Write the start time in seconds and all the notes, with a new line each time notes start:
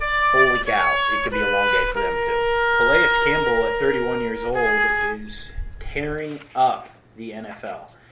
0.00 D5
0.65 C#5
1.31 B4
1.94 A#4
4.53 G#4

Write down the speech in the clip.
holy cow, it could be a long day for them too. Calais Campbell, at 31 years old, is tearing up the NFL.